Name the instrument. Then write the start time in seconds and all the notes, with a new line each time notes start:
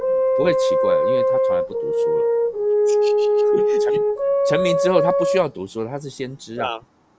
horn
0.00 C5
1.71 A#4
2.53 G#4
4.16 C#5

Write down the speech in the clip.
不会奇怪，因为他从来不读书了。成成名之后，他不需要读书了，他是先知啊。